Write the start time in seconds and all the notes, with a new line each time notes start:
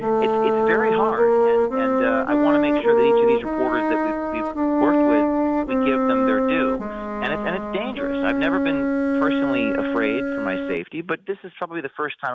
0.00 A3
1.16 A#3
1.69 C4
2.26 D4
2.83 A#3
3.43 D#4
4.54 D4
5.66 C4
6.79 G#3
7.95 C#4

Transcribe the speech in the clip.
It's it's very hard, and and uh, I want to make sure that each of these reporters that we've we've worked with, we give them their due. And it's and it's dangerous. I've never been personally afraid for my safety, but this is probably the first time